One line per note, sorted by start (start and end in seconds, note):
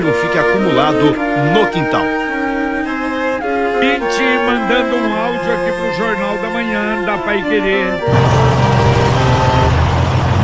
0.00 0.58 A#3
0.00 0.56 F4
0.00 0.86 A#4
0.00 0.58 D5
0.56 1.14 C4
0.56 1.13 D#4
0.56 1.15 D#5
0.87 1.14 A4
1.14 1.71 D4
1.14 1.71 F4
1.14 2.83 A#4
1.14 1.71 F5
1.71 3.42 D#4
1.71 2.27 D#4
1.71 2.85 G5
2.27 2.85 C#4
2.83 3.41 C4
2.83 3.40 C5
2.83 3.40 G#5
3.40 3.70 C#4
3.40 4.55 F4
3.40 3.99 G#4
3.40 3.97 F5
3.72 3.98 C4
3.98 4.55 A#3
3.98 4.54 C#5
3.98 4.85 G5
4.54 5.12 C4
4.54 5.12 E4
4.54 7.39 C5
4.86 5.70 G#5
5.12 6.84 F3
5.12 7.99 F4
5.70 7.99 A5
6.89 7.14 F4
7.14 7.41 E4
7.41 7.69 D4
7.41 8.57 D5
7.70 7.99 C4
7.99 8.27 A#3
7.99 9.70 G4
7.99 9.13 A#5
8.27 8.56 A3
8.56 9.13 G3
8.56 9.13 A#4
9.13 9.70 C4
9.13 9.70 D#5
9.13 9.70 A5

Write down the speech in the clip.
não fique acumulado no quintal. 20 mandando um áudio aqui para o Jornal da Manhã da Pai Querer.